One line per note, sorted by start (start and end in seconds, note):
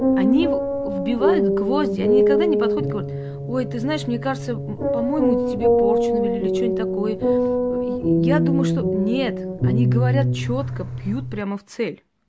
0.00 0.40 C4
0.41 1.19 C#4
1.19 1.99 G3
2.01 2.79 G#3
2.79 4.79 C#3
4.80 5.17 C#4
5.17 5.57 B3
5.60 6.39 A#3
6.39 7.19 F#3
7.21 8.01 B3
8.02 8.80 E3
8.80 9.60 F#3
9.61 10.41 B2